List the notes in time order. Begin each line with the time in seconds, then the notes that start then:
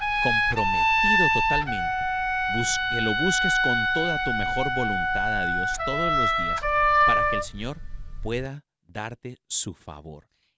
0.00 G#5
0.55 A5
1.66 F#5
5.78 E5
6.61 D5